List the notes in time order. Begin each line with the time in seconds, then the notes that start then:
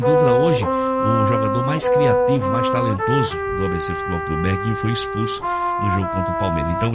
0.01 B3
0.63 C4
1.81 B3
2.39 C4
2.98 A4
3.30 G4
5.42 F4
6.01 E4